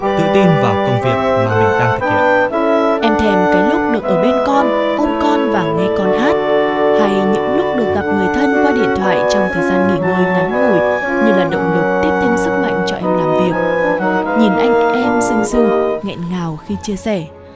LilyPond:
<<
  \new Staff \with { instrumentName = "clarinet" } { \time 4/4 \tempo 4 = 120 d''2 e''4 fis''4 | g''4 e''4 fis''2 | e''4 d''4 cis''4. d''8~ | d''1 |
fis''2 gis''2 | a''4 gis''2 fis''4~ | fis''2 dis''4 gis''4 | fis''8 f''2~ f''8 dis''4 | }
  \new Staff \with { instrumentName = "horn" } { \time 4/4 b'2 c''2 | b'4 a'2. | b'2 a'2~ | a'2. fis'4 |
a'2 d''4 cis''4~ | cis''4 d''4 cis''4 ais'4~ | ais'2 fis'4 b'4 | ais'8 b'8 ais'4. gis'8 g'4 | }
  \new Staff \with { instrumentName = "saxophone" } { \time 4/4 g'2. a'4 | d'4 e'4 d'2 | b4 e'2. | fis'1 |
d'4 fis'2 f'4 | fis'2 f'4 cis'4~ | cis'2 dis'4. d'8 | dis'2 d'4 ais4 | }
  \new Staff \with { instrumentName = "bassoon" } { \time 4/4 g2 c'4 a4 | b4 cis'4 d'2 | gis2 a4 a,4 | d1~ |
d4 d'8 cis'8 b4 cis'4 | fis4 b4 cis'4 fis4~ | fis2 b4 f4 | fis8 gis8 ais4 ais,4 dis4 | }
>>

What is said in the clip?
tự tin vào công việc mà mình đang thực hiện. Em thèm cái lúc được ở bên con, ôm con và nghe con hát, hay những lúc được gặp người thân qua điện thoại trong thời gian nghỉ ngơi ngắn ngủi như là động lực tiếp thêm sức mạnh cho em làm việc– nhìn anh em rưng rưng nghẹn ngào khi chia sẻ